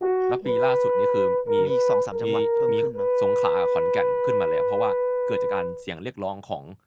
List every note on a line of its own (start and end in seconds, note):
0.01 0.43 F#4
0.44 1.46 B4
1.46 1.66 A#4
1.66 2.08 B4
2.11 2.94 A#4
2.94 5.87 B4